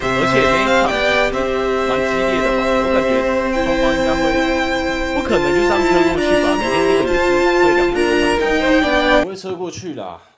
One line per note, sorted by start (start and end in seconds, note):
0.00 0.43 C3
0.00 3.52 G4
0.00 0.87 C5
0.00 0.66 E5
0.43 0.87 C4
0.66 0.86 F5
0.86 1.32 B3
0.86 1.32 D5
0.86 1.31 G5
1.32 5.29 C4
1.32 6.17 C5
1.32 3.51 E5
3.51 5.27 E4
3.51 5.28 G5
5.27 6.59 F4
5.27 5.73 F4
5.27 6.17 A5
5.73 6.15 E4
6.15 6.59 D4
6.15 6.60 D5
6.15 7.05 A#5
6.60 7.04 E4
6.60 7.07 G4
6.60 7.92 C5
7.04 7.93 F4
7.04 8.39 F4
7.04 7.95 A5
7.93 8.37 D4
7.93 8.60 A#4
7.93 8.39 A#5
8.39 8.81 D#4
8.39 8.83 D#4
8.39 9.24 G5
8.60 8.81 C5
8.81 9.24 B3
8.81 9.24 D4
8.81 9.24 D5